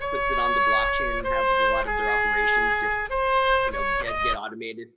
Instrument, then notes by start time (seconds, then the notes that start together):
oboe
0.00 C#5
1.23 C5
1.86 G#4
3.10 C5
3.72 C#5
4.06 D#5